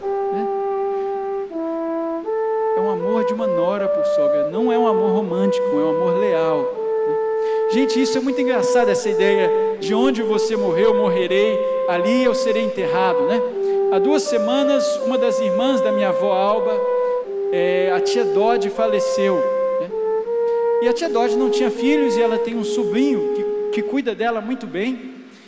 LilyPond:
\new Staff \with { instrumentName = "horn" } { \time 4/4 \tempo 4 = 80 g'2 e'4 a'4 | b'8 c''8 d''4 a'4 b'4~ | b'4 a'2 b'4 | a'4 g'8 a'8 b'4 c''4~ |
c''4 b'4 g'4 d''4 | c''2 b'4 g'4~ | g'4 c''4. a'8 ais'4 | gis'4 ais'4 gis'2 | }